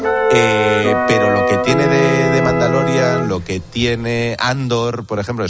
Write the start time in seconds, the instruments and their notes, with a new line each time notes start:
0.00 tuba A3, trombone A4, horn C5, trumpet F#5
0.82 tuba B3, trombone F#4, horn B4, trumpet D#5
1.64 tuba E3, trombone G#4, trumpet E5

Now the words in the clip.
Eh, pero lo que tiene de, de Mandalorian, lo que tiene Andor, por ejemplo, que